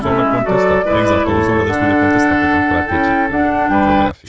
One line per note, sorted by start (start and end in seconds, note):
0.00 0.23 A3
0.00 0.42 C#4
0.00 0.41 E4
0.00 0.46 E5
0.23 0.44 G#3
0.42 0.84 F#3
0.42 0.82 F#4
0.42 0.85 A4
0.42 1.24 D5
0.84 1.24 G#3
0.84 1.66 E4
0.84 1.26 B4
1.24 1.64 A3
1.24 3.71 A4
1.24 1.65 C#5
1.66 2.90 D3
1.66 2.87 D4
1.66 2.87 F#5
2.87 3.30 C#4
2.87 3.28 E4
2.87 3.28 G5
3.30 3.69 D4
3.30 4.11 D4
3.30 3.68 F#5
3.68 4.09 G3
3.68 4.11 B4
3.68 4.09 G5